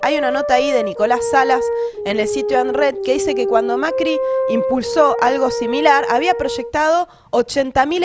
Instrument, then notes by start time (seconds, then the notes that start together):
horn
0.00 D5
0.95 A#4
1.94 G#4
2.90 G4
3.86 C5
4.82 A#4